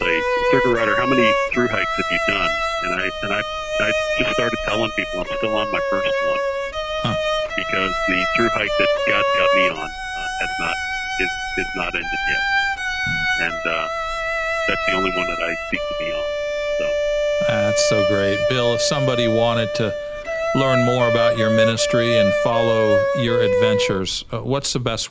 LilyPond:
\new Staff \with { instrumentName = "violin" } { \time 4/4 \tempo 4 = 80 b'4 cis''4 e''2 | dis''2. cis''4~ | cis''4 dis''4 e''4. d''8 | cis''4 fis''2. |
g''4 fis''4 e''2~ | e''4 d''2.~ | d''2. e''4 | d''8 cis''8 d''4 cis''4 b'4 | }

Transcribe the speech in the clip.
say, "Circuit Rider, how many through hikes have you done?" And I and I I just started telling people I'm still on my first one huh. because the through hike that God's got me on uh, has not is is not ended yet, hmm. and uh, that's the only one that I seek to be on. So that's so great, Bill. If somebody wanted to learn more about your ministry and follow your adventures, uh, what's the best